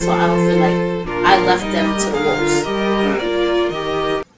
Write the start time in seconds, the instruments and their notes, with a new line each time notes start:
0.00 cello F3, viola F4, violin A4 C5
1.04 cello A#2, viola D4, violin F4 A#4
1.59 cello G3, viola D#4, violin A#4 D#5
1.84 viola G4
2.13 cello D3, viola G#4, violin F5
2.38 viola F4
2.62 cello G3, viola G4, violin D#5
3.15 cello A#3, violin D5
3.21 viola F4
3.69 cello D#3, viola G4, violin D#5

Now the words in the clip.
So I don't feel like I left them to the wolves. Mm.